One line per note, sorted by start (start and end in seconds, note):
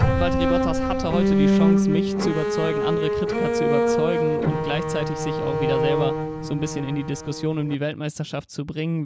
0.00 1.10 C4
1.10 2.21 G3
2.22 3.32 G#3
3.32 4.43 A#3
4.44 7.75 D#3